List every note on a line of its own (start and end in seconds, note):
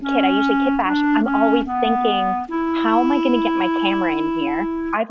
0.00 0.82 C#4
0.84 1.22 D4
1.22 1.63 C#4
1.64 2.46 B3
2.48 4.95 E4